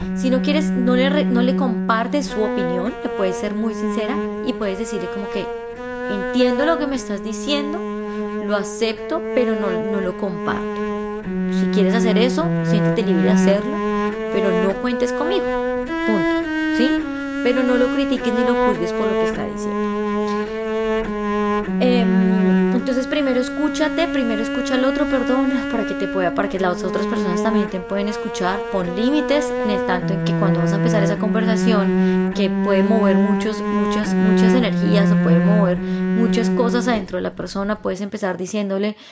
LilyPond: \new Staff \with { instrumentName = "cello" } { \time 4/4 \tempo 4 = 52 fis2 b8 ais8 gis4 | ais4 b4 gis4.~ gis16 a16~ | a8. gis4 fis4 e8 fis8 gis16~ | gis16 a8 b4 e'8 dis'8 cis'4 b16~ |
b16 a8 gis4 a8 gis8 fis4 cis'16~ | cis'2. gis4 | ais4 b4 e4 fis4 | g4 gis8 fis8 f4 fis4 | }